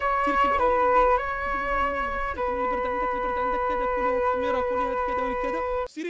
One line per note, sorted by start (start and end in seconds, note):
0.00 0.59 C#5
0.59 1.17 B4
1.17 2.35 C#5
2.35 5.87 B4